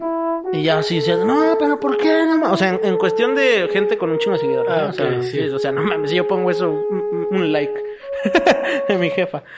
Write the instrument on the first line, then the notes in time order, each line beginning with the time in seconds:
horn
0.00 E4
0.43 F#4
0.68 G#4
0.91 A4
1.79 G#4
2.23 E4
2.68 A4
3.59 G#4
3.98 A#4
4.89 F#4
5.33 G#4
7.99 C#5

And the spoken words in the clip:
Y ya así decías, no, pero ¿por qué? No ma-?" O sea, en, en cuestión de gente con un chingo de seguidores. Ah, ¿no? o, sea, sí, sí. o sea, no mames, si yo pongo eso, un, like de mi jefa.